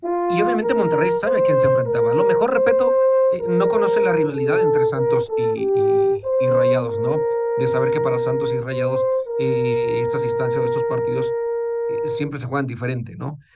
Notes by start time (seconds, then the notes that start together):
0.02 F4
0.61 A#4
1.24 C5
1.85 A#4
2.48 C5
3.39 A#4
4.32 A4
4.95 A#4
5.28 A4
5.57 G4
6.22 C5
6.82 A#4
8.68 C5
9.26 A#4